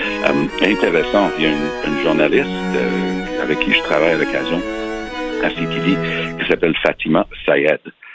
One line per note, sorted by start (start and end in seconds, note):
0.00 0.48 G#3
0.00 0.23 D#4
0.00 0.46 B4
0.00 0.48 G#5
0.23 0.46 F4
0.47 0.70 D#4
0.47 1.86 F#4
0.47 0.93 A#4
0.47 0.93 A#5
0.70 0.92 C#4
0.92 1.15 B3
0.92 1.83 D#5
0.92 1.39 F#5
1.17 1.38 A#3
1.38 1.84 B3
1.38 2.31 G#5
1.83 2.30 C#4
1.83 2.32 F4
1.83 2.07 C#5
2.10 2.33 G#4
2.31 3.26 F#3
2.31 3.23 C#4
2.31 3.25 A#4
2.31 3.69 F#5
3.23 3.70 B3
3.23 3.69 D#4
3.23 4.16 B4
3.69 3.93 E4
3.69 5.10 E4
3.69 4.61 G#5
3.94 4.16 D#4
4.16 4.36 C#4
4.16 5.09 C#5
4.36 4.59 B3
4.60 5.06 A3
4.60 5.54 F#5
5.08 5.54 B3
5.08 5.54 D#4
5.08 5.30 B4
5.30 5.53 A4
5.54 6.48 E3
5.54 6.47 B3
5.54 6.47 G#4
5.54 6.46 E5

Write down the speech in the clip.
Euh, intéressant, il y a une, journaliste euh, avec qui je travaille à l'occasion à CTV qui s'appelle Fatima Sayed.